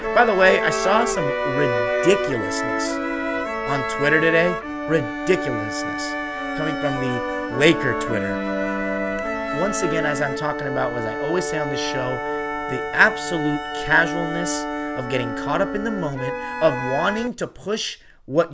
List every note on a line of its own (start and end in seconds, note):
0.00 1.15 A3
0.00 0.57 A4
0.00 1.14 C#5
0.00 1.15 E5
0.57 1.15 G4
1.14 2.31 B3
1.14 2.30 F#4
1.14 2.29 B4
1.14 2.31 D5
2.29 3.45 C#4
2.29 3.43 E4
2.29 2.87 A4
2.29 4.61 E5
2.88 3.45 B4
3.43 4.61 A3
3.43 6.89 A4
3.43 4.60 C#5
4.61 6.34 D4
4.61 7.50 D5
4.61 8.06 F#5
6.34 6.92 C#4
6.89 7.49 B3
6.89 9.20 D4
7.49 8.07 A3
7.49 8.09 C#5
8.06 9.22 G3
8.06 9.24 B4
8.06 10.36 E5
9.21 10.37 A3
9.21 10.36 C#4
9.21 16.14 A4
10.36 13.84 D3
10.36 17.27 D4
10.36 16.16 F#5
13.86 15.01 D4
15.01 16.16 C#4
16.14 17.27 B3
16.14 17.27 B4
16.14 17.27 G#5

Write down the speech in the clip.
By the way, I saw some ridiculousness on Twitter today. Ridiculousness coming from the Laker Twitter. Once again, as I'm talking about, as I always say on this show, the absolute casualness of getting caught up in the moment, of wanting to push what